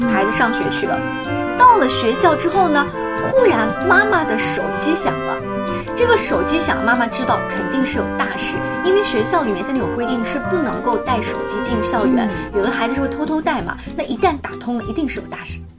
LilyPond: <<
  \new Staff \with { instrumentName = "flute" } { \time 4/4 \tempo 4 = 144 c''4 g''2 f''4 | dis''4 d''2 c''4 | d''4 e''4 g''2 | e''4 d''4 c''4 d''4 |
e''4 d''4 c''4 b'4 | c''1 | f''4 dis''4 d''4 c''4~ | c''2 ais'2 | }
  \new Staff \with { instrumentName = "oboe" } { \time 4/4 g'2 c''4. b'8 | c''2 b'4 a'4 | g'2. b'4 | c''4 b'4 a'4 g'4~ |
g'4 a'2 g'4~ | g'1 | f'2~ f'8 ais'4.~ | ais'4 a'4 f'2 | }
  \new Staff \with { instrumentName = "clarinet" } { \time 4/4 dis'4 d'4 dis'4 f'4 | g'4 gis'4 g'8 f'8 e'4 | d'4 c'4 d'4 g'4~ | g'4. f'8 e'4 d'4 |
c'4 a4 d'2 | dis'2.~ dis'8 d'8 | c'8 a8 ais8 c'8 d'8 dis'16 f'16 g'4 | f'4. dis'8 cis'2 | }
  \new Staff \with { instrumentName = "bassoon" } { \time 4/4 c'4 b4 c'4 d'4 | c'4 f4 g4 a4 | b4 c'4 b4 g4 | c'4 g4 a4 b4 |
c'4 fis2 g4 | c2. c'8 ais8 | a8 f8 g8 a8 ais8 g8 dis8 c8 | f2 ais2 | }
>>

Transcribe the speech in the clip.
孩子上学去了，到了学校之后呢？忽然，妈妈的手机响了。这个手机响，妈妈知道肯定是有大事，因为学校里面现在有规定是不能够带手机进校园，有的孩子是会偷偷带嘛。那一旦打通了，一定是有大事。